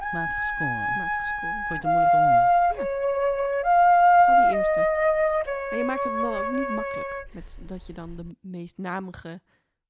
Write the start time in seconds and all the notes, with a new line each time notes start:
0.00 G#5
1.83 F5
2.75 C#5
3.63 F5
4.52 D#5
5.45 C#5